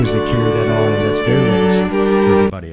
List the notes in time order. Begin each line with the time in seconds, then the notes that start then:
0.00 D3 A3 F#4 D5
1.23 F#3 D4 A4
1.90 G3 G4 A#4